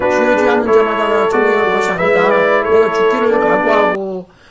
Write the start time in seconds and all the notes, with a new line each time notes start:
0.00 B3 D4 F#4 B4
0.34 G#4
0.64 A3 E4 A4 C#5
1.31 G#3 F#4 D5
1.64 F#3
1.96 G#3 E4 B4 E5
2.30 D5
2.62 A3 A4 C#5
3.28 B3 D4 D5
3.62 G#4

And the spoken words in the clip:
주여 주여 하는 자마다 다 천국에 갈 것이 아니다. 내가 죽기를 각오하고